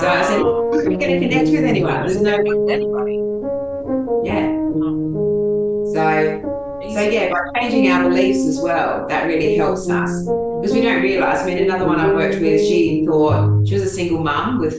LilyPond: \new Staff \with { instrumentName = "tuba" } { \time 4/4 \tempo 4 = 140 cis'4 ais4 fis8 f8 dis4 | cis4 gis2. | cis'4 c'8 ais8 dis'4 dis4 | gis2. cis'4~ |
cis'2 c'2 | cis'2 gis8 fis8 f4 | ais4 c'4 cis'4 g8 dis8 | g4 gis4 dis4 gis,4 | }